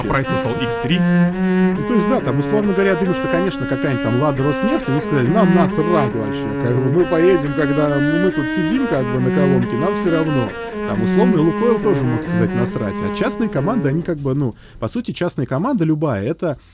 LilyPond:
\new Staff \with { instrumentName = "cello" } { \time 4/4 \tempo 4 = 137 cis'8 c'8 ais4 f4 fis4 | gis4 cis4 ais4 c'4 | cis'2 c'4 ais8 gis8 | fis4 gis4 cis2 |
c'4 cis'4 d'4 dis'4 | ais8 gis8 fis4 gis4 cis'8 c'8 | ais8 gis8 fis4 gis4 cis8 dis8 | f8 fis8 gis2 cis4 | }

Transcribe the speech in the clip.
а прайс-то стал X3. Ну, то есть, да, там, условно говоря, я думаю, что, конечно, какая-нибудь там Лада Роснефть, они сказали, нам насрать вообще, как бы, мы поедем, когда мы тут сидим, как бы, на колонке, нам все равно. Там, условно, Лукойл тоже мог сказать насрать. А частные команды, они как бы, ну, по сути, частная команда любая, это,